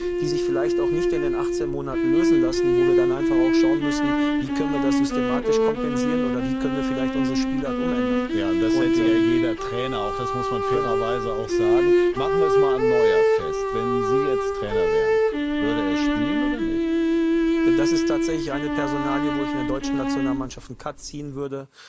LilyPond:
\new Staff \with { instrumentName = "viola" } { \time 4/4 \tempo 4 = 94 f'2. e'4 | f'4 e'4 d'4 cis'4 | b8 a8 b4 c'2 | b4 e'2 g'4~ |
g'2 f'4 g'4 | a'4 g'2 a'4 | d'2 e'2~ | e'4 d'2 cis'4 | }